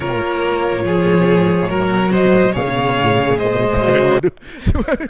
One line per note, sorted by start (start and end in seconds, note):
0.00 0.84 A#3
0.00 1.68 F4
0.00 0.82 A#4
0.00 2.10 C#5
0.84 1.68 F3
0.84 1.69 G#4
1.68 2.54 F#3
1.68 2.52 F#4
1.68 2.11 A#4
2.11 2.52 C5
2.11 2.55 D#5
2.52 3.39 C#3
2.52 3.79 G#4
2.52 3.37 C#5
2.52 3.38 F5
3.38 4.19 G#3
3.38 4.19 C5
3.38 4.19 D#5
3.80 4.19 F#4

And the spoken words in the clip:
mood terus Iya. tiba-tiba dengerin pang-pangan terus tiba-tiba Oh, ingin oh. menggulingkan pemerintahan waduh